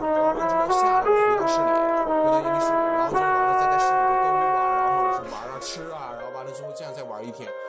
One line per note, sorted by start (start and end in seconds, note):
0.00 0.35 D#4
0.36 0.68 E4
0.68 1.03 F#4
1.04 1.39 G#4
1.39 2.07 E4
2.07 2.42 D#4
2.42 3.11 E4
3.13 5.23 F#4